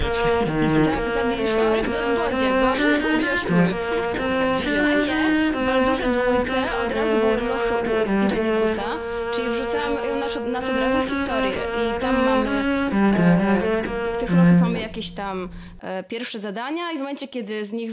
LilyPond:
\new Staff \with { instrumentName = "cello" } { \time 4/4 \tempo 4 = 130 ais4 dis4 ais4 a4 | ais4 c'4 d'8 dis'8 f'8 f8 | ais4 c'4 d'4 dis'4 | c'4 b4 c'8 ais8 a4 |
ais4 a8 g8 a4 ais4~ | ais2. c'4 | cis'8 c'8 ais4 c'4 cis'4 | g8 f8 g8 a8 ais4 f4 | }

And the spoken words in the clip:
Jak się idzie. Bo tak, zabij szczury w gospodzie. Zawsze zabija szczury. Gdzieś tam A nie, w Baldurze dwójce od razu były lochy u Irenikusa, czyli wrzucałam ją nas, nas od razu w historię i tam mamy... E, w tych lochach mamy jakieś tam e, pierwsze zadania i w momencie, kiedy z nich